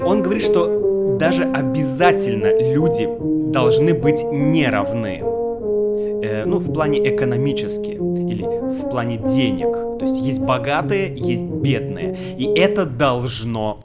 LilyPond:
\new Staff \with { instrumentName = "tuba" } { \time 4/4 \tempo 4 = 150 c'4 gis4 g4 c'4~ | c'4 g4 a4 ais4 | dis4 a4 ais4 c'4 | cis'4 ais4 gis2 |
f8 cis8 gis2. | f4 ais8 c'8 cis'4 c'4 | ais4 c'4 cis'4 cis4 | f8. dis16 cis4 fis4 gis4 | }